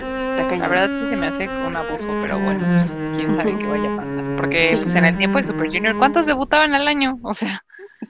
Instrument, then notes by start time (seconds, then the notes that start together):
cello
0.00 C4
0.58 C#4
1.44 C4
1.73 A#3
1.99 G#3
2.30 G3
2.59 F3
2.86 D#3
3.45 G#3
4.00 C#3
4.58 D#3
4.85 F3
5.14 G3
5.44 D#3
5.72 G#3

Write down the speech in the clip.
Está cañón. La verdad sí se me hace un abuso, pero bueno, pues quién sabe qué vaya a pasar. Porque Sí. pues en el tiempo de Super Junior, ¿cuántos debutaban al año? O sea,